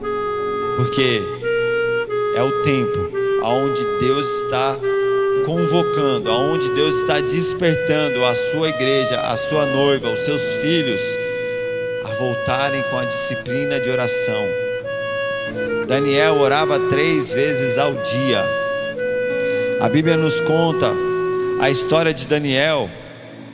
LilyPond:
\new Staff \with { instrumentName = "clarinet" } { \time 4/4 \tempo 4 = 87 gis'2 ais'4 gis'4~ | gis'8 g'8 gis'2 g'4 | gis'4 fis'2 b'4~ | b'8 dis''4 cis''4 b'4.~ |
b'4. cis''2 b'8~ | b'4. cis''4 b'16 ais'16 gis'4 | fis'4 b'4 cis''4. b'8~ | b'4 ais'4 fis'2 | }